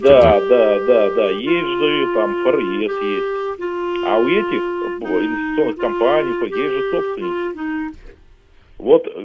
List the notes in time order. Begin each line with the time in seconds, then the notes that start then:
0.00 G4
1.43 F4
2.85 G4
3.58 F4
5.01 D#4
5.76 F4
6.49 G4
7.18 F4
7.54 D#4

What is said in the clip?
Да, да, да, да, есть же, там ФРС есть. А у этих инвестиционных компаний есть же собственники. Вот,